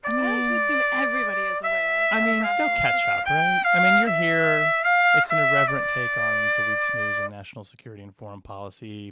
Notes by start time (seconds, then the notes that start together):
0.03 D5
1.62 E5
2.43 F5
3.25 G5
3.64 F5
4.06 E5
4.84 F5
5.29 E5
5.67 D5